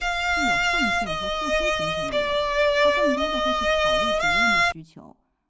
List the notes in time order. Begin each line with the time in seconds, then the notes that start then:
0.00 F5
1.05 D#5
2.11 D5
3.17 D#5
4.20 F5